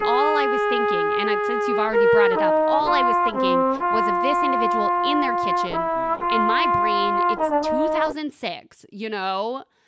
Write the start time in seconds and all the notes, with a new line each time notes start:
0.00 G#4
1.91 A#4
2.35 D#4
2.86 F4
3.33 C4
3.79 F4
5.71 E4
6.20 F4
7.38 D#4
7.50 D4
7.61 D#4